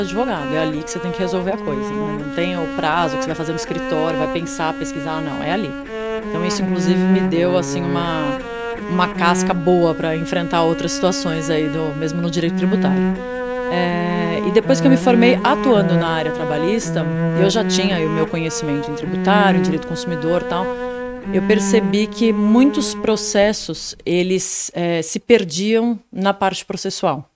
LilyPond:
\new Staff \with { instrumentName = "cello" } { \time 4/4 \tempo 4 = 82 cis'8 c'8 ais4 gis4 cis'4 | c'8 ais8 c'4 cis'2 | a8 gis8 fis4 cis4 c'8 ais8 | gis8 fis8 cis'2.~ |
cis'4 fis4 b4 gis4 | e8 fis8 gis8 e8 b4 e4 | fis8 gis8 ais4 fis4 b4~ | b4 g4 gis2 | }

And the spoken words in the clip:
advogado. É ali que você tem que resolver a coisa, né? Não tem o prazo que você vai fazer no escritório, vai pensar, pesquisar, não, é ali. Então isso inclusive me deu assim uma uma casca boa para enfrentar outras situações aí, do, mesmo no direito tributário. É, e depois que eu me formei atuando na área trabalhista, eu já tinha o meu conhecimento em tributário, em direito consumidor tal. Eu percebi que muitos processos eles é, se perdiam na parte processual.